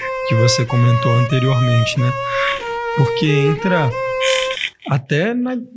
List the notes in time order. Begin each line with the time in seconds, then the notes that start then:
0.00 C5
0.68 C#5
1.29 D#5
1.97 C#5
2.59 A#4
3.26 G#4
3.58 A#4
3.90 C5